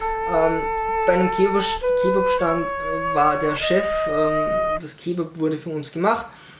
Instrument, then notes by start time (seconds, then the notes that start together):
flute
0.00 A4
1.81 B4
2.38 C#5
3.59 D#5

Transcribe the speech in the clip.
Ähm, bei einem Kebabstand äh, war der Chef, ähm, das Kebab wurde für uns gemacht,